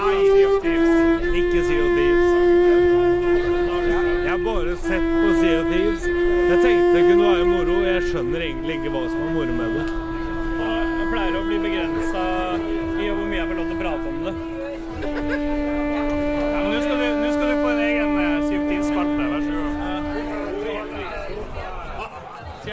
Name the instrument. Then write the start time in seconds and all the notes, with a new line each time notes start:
viola
0.00 G4
0.63 E4
1.22 F4
4.82 E4
6.01 F4
8.41 E4
15.02 D4